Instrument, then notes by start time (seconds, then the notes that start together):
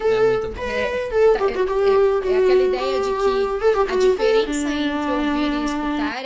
viola
0.00 A4
0.57 B4
1.10 A4
1.39 G4
1.54 F#4
1.67 G4
2.21 F#4
2.79 G4
3.61 A4
3.73 G4
3.88 F#4
4.18 A4
4.46 D4